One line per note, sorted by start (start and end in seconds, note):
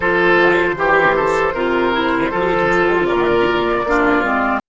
0.00 0.75 F3
0.00 0.76 F4
0.00 0.75 A4
0.00 3.06 C5
0.76 1.53 E3
0.76 1.53 G4
0.76 1.15 G4
1.15 1.54 A4
1.53 2.30 C3
1.53 1.92 F4
1.53 2.30 A#4
1.92 2.31 E4
2.30 3.10 F3
2.30 3.85 F4
2.30 3.07 A4
3.06 3.84 A#2
3.06 3.84 A#4
3.06 4.59 D5
3.84 4.22 A#3
3.84 4.23 D4
3.84 4.60 F4
4.23 4.60 G#3
4.23 4.60 C4